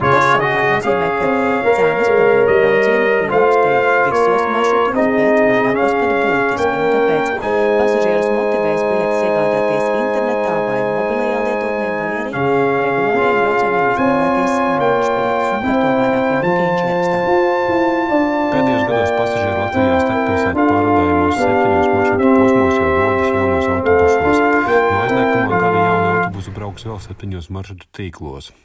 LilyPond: <<
  \new Staff \with { instrumentName = "trumpet" } { \time 4/4 \tempo 4 = 73 cis''8 dis''8 f''2 dis''4 | f''4 cis''4 dis''4 f''4 | g''4 gis''2.~ | gis''2. f''4~ |
f''4 gis''4 g''2 | a''2. g''4~ | g''4 f''2 e''4~ | e''4 f''4 g''4 f''4 | }
  \new Staff \with { instrumentName = "horn" } { \time 4/4 gis'4 cis''2. | c''4 ais'4 gis'2 | ais'4 c''2.~ | c''2. gis'4~ |
gis'4 cis''2 c''4~ | c''2 d''2 | c''8 ais'8 a'4 g'2~ | g'4 a'4 ais'4 a'4 | }
  \new Staff \with { instrumentName = "trombone" } { \time 4/4 f'8 fis'8 gis'4 ais'2 | f'2 dis'4 cis'4~ | cis'4 dis'2.~ | dis'2. cis'4 |
f'2. e'4 | f'1 | e'4 f'4 d'4 c'4~ | c'4. f'4 e'8 f'4 | }
  \new Staff \with { instrumentName = "tuba" } { \time 4/4 cis4 cis'8 c'8 ais8 gis8 g4 | a4 ais4 c'4 cis'4 | ais4 gis2.~ | gis2. cis4 |
cis'4 c'4 ais4 c'4 | f4 f'8 e'8 d'8 c'8 ais4 | c'4 d'4 b4 c'4~ | c'4 a8 d'8 ais8 c'8 f4 | }
>>